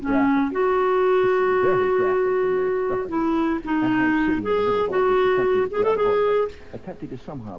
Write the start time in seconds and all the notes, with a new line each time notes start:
0.00 C#4
0.51 F#4
3.08 E4
3.64 D#4
4.42 G#4
4.89 F#4
5.70 G#4
5.83 A4
5.96 G#4